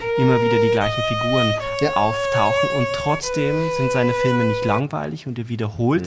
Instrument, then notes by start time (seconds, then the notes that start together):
violin
0.00 A#4
0.80 D#5
1.59 C#5
3.22 B4